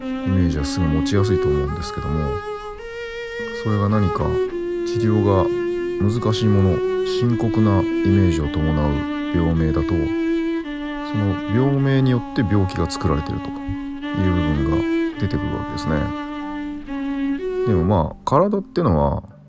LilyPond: \new Staff \with { instrumentName = "viola" } { \time 4/4 \tempo 4 = 107 c'4 cis'4 fis'4 gis'4~ | gis'4 ais'2 gis'8 fis'8 | f'2. fis'4~ | fis'4 e'2 d'4~ |
d'4 e'2 d'4~ | d'4 cis'2.~ | cis'4 d'4 e'4 d'4~ | d'2 cis'4 fis'4 | }